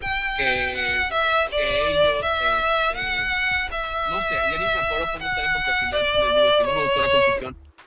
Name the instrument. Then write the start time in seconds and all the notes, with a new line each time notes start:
violin
0.01 G5
0.74 F#5
1.10 E5
1.51 D5
2.22 E5
2.95 F#5
3.71 E5
5.20 F#5
5.92 D5
6.64 C#5